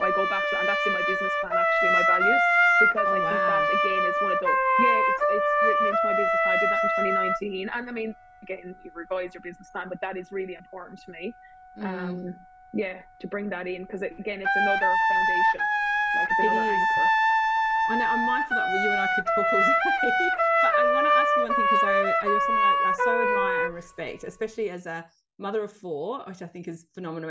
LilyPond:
\new Staff \with { instrumentName = "trumpet" } { \time 4/4 \tempo 4 = 81 d''2 e''4 f''4 | d''2 c''4 d''4 | e''2 fis''2~ | fis''1~ |
fis''2.~ fis''8 g''8 | a''4 gis''4 a''2~ | a''4 fis''4 e''8. g''16 fis''8 e''8 | d''4 cis''8 d''16 e''16 cis''4 b'4 | }